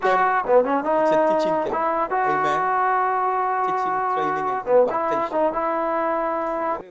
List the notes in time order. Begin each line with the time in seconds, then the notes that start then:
0.02 F#4
0.46 B3
0.64 C#4
0.83 D#4
1.72 E4
2.10 F#4
4.65 B3
4.90 E4
5.31 D#4
5.52 E4